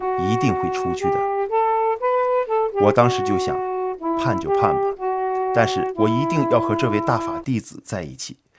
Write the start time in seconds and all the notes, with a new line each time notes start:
0.00 F#4
0.98 G4
1.48 A4
1.99 B4
2.46 A4
2.71 G4
2.96 F#4
3.98 E4
4.44 G4
4.96 F#4
5.93 E4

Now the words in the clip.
：“一定会出去的。”我当时就想，判就判吧，但是我一定要和这位大法弟子在一起，